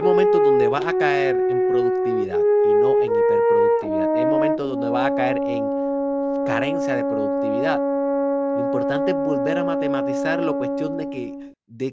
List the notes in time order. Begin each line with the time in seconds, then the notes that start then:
0.00 G#4
0.77 F#4
2.30 G#4
3.07 A#4
3.82 D#4
4.61 C#4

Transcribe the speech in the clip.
momentos donde vas a caer en productividad y no en hiperproductividad. Y hay momentos donde vas a caer en carencia de productividad. Lo importante es volver a matematizar la cuestión de que, de